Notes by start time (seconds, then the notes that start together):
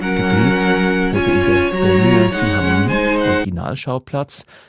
0.00 F#3 C#4 A#4 F#5
1.12 C#4 F4 C#5 G#5
1.71 F#3 F#4 A#5
2.02 F4
2.31 G#3 D#4 F#5
2.59 C#4
2.87 D#4 C5 G#5
3.20 F#5